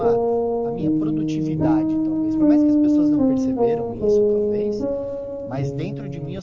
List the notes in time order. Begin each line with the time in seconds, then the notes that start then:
0.00 A#3
0.79 D#3
1.60 D#4
2.40 D4
3.18 C4
3.56 A#3
4.00 G#3
4.79 C#4
5.56 C#3